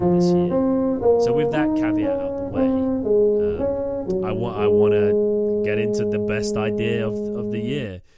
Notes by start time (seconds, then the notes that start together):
0.00 F3
0.49 C4
1.01 A#3
1.52 D#4
2.01 C#4
2.55 C4
3.03 G#3
3.58 C#4
4.06 F#3
4.55 G#3